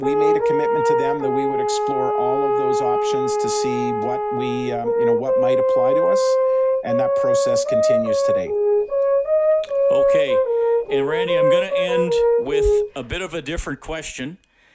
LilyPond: \new Staff \with { instrumentName = "horn" } { \time 4/4 \tempo 4 = 149 gis'4 ais'2 gis'4~ | gis'1~ | gis'1 | ais'4 c''2.~ |
c''4 cis''2 dis''4 | cis''4 gis'4 cis''4 dis''4 | cis''4. c''8 ais'4 gis'8 ais'8 | c''4 cis''8 b'8 ais'4 gis'4 | }